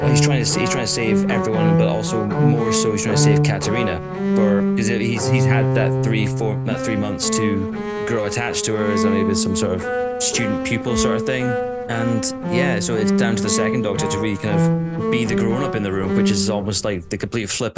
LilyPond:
\new Staff \with { instrumentName = "double bass" } { \time 4/4 \tempo 4 = 116 d4 fis4 g8 fis8 e4 | fis8 d8 a4 d4 fis4 | g2 c2~ | c4 c'4 a4 gis4~ |
gis4 a2 b4 | c'4 a4 b4 c'4 | f4 g4 a4 dis4 | e4 a8 g8 fis4 g4 | }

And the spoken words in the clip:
he's trying to he's trying to save everyone, but also more so he's trying to save Katarina for because he's he's had that three four that three months to grow attached to her as maybe some sort of student pupil sort of thing. And yeah, so it's down to the second doctor to really kind of be the grown up in the room, which is almost like the complete flip